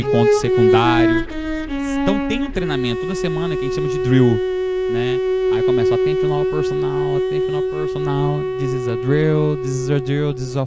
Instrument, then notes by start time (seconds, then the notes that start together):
viola
0.02 G#4
0.43 F#4
0.82 E4
1.29 D#4
1.67 C#4
2.54 F#4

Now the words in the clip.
aí. encontro secundário. Então tem um treinamento toda semana que a gente chama de drill, né? Aí começa attentional personal, attentional personal, this is a drill, this is a drill, this is a